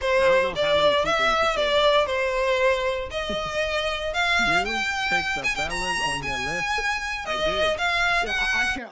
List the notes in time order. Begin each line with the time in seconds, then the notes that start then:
0.01 C5
0.55 D5
1.05 E5
1.56 D5
2.06 C5
3.11 D#5
4.13 F5
4.64 G5
5.43 G#5
5.55 G5
5.70 A#5
6.22 G#5
7.25 D#5
7.78 F5
8.26 F#5